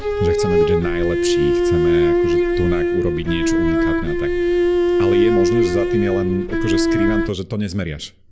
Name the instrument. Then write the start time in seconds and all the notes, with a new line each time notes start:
viola
0.00 G#4
0.81 F4
3.26 E4
4.06 F4
6.50 E4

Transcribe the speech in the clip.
že chceme byť že najlepší, chceme akože tunak urobiť niečo unikátne a tak. Ale je možné, že za tým je len akože skrývam to, že to nezmeriaš